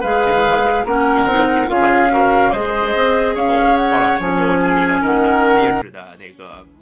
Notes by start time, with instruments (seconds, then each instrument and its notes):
0.00 bassoon G#3, clarinet G#4, oboe B4, flute F5
0.84 bassoon A#3, clarinet C#4, oboe A#4, flute F#5
1.25 bassoon C4, clarinet D#4
1.66 bassoon C#4, clarinet F4, oboe G#4, flute F5
2.10 clarinet F#4, oboe A#4
2.51 bassoon G#3, clarinet G#4, oboe C5, flute D#5
2.95 bassoon C4
3.34 bassoon C#4, oboe C#5, flute F5
3.76 flute F#5
4.19 bassoon F3, clarinet C#4, flute G#5
4.60 oboe G#4
5.01 bassoon D#3, oboe A#4, flute F#5